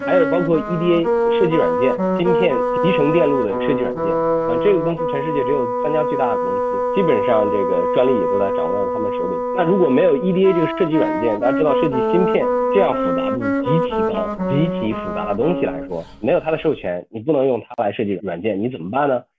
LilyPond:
\new Staff \with { instrumentName = "bassoon" } { \time 4/4 \tempo 4 = 121 cis'4 gis4 ais4 b4 | fis8 ais8 b2 b,4 | e2 b2~ | b1~ |
b1~ | b4 e'4 dis'4 cis'8 b8 | a4 b4 c'4 cis'8 b8 | a8 gis8 fis4 gis4 cis4 | }